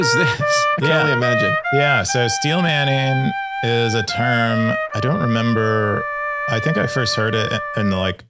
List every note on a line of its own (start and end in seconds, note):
0.00 0.38 A#4
0.40 0.81 D5
0.81 1.21 A#4
1.21 1.62 D#5
1.63 2.04 F5
2.07 4.08 G5
4.08 4.47 F5
4.47 4.88 D#5
4.91 8.17 D5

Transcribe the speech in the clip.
is this? I can Yeah. only imagine. Yeah. So steel manning is a term I don't remember. I think I first heard it in the like